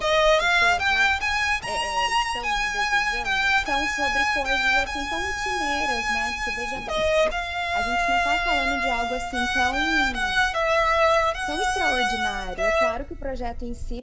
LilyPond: \new Staff \with { instrumentName = "violin" } { \time 4/4 \tempo 4 = 148 dis''4 f''4 g''4 gis''4 | ais''2 gis''2 | g''4 gis''2 g''4 | gis''1~ |
gis''4 dis''4 f''2~ | f''2. fis''4 | g''4 fis''4 e''2 | fis''2. e''4 | }